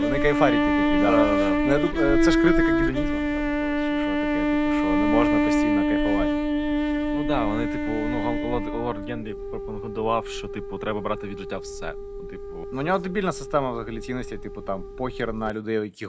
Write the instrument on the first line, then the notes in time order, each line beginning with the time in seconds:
viola
0.00 D4
1.94 E4
2.93 D4
9.21 G4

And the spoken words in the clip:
Вони кайфаріки такі, да. Ну, я думаю, це ж критика гідонізму, напевно, якогось. Чи що таке, типу, що не можна постійно кайфувати. Ну да, вони, типу, ну лорд, лорд Генрі пропонував, що типу треба брати від життя все. Ну, типу, Ну, у нього дебільна система взагалі цінностей, типу там похер на людей, яких